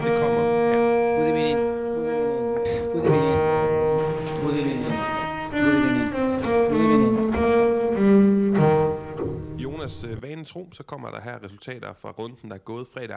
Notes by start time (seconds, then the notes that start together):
0.00 A#3
3.07 D#3
4.89 D#4
5.52 D4
6.12 C4
6.43 A#3
6.72 A3
7.34 A#3
7.95 G3
8.58 D#3